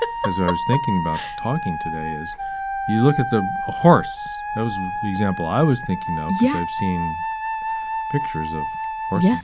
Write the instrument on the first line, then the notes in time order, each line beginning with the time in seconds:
flute
0.00 A#5
1.18 G#5
2.37 G5
4.14 G#5
5.88 A5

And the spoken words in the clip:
As I was thinking about talking today, is you look at the a horse. That was the example I was thinking of because Yeah. I've seen pictures of horses Yes.